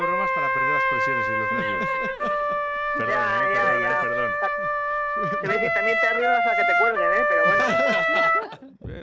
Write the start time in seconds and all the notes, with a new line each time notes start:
0.00 C5
2.19 D5
5.47 E5
6.20 F5
6.95 D5
7.68 E5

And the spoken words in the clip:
bromas para perder las presiones y los nervios. Perdón, Ya, eh, ya, perdón, ya. eh, perdón. Te voy a decir, también te arriesgas a que te cuelguen, ¿eh? Pero bueno. Eh,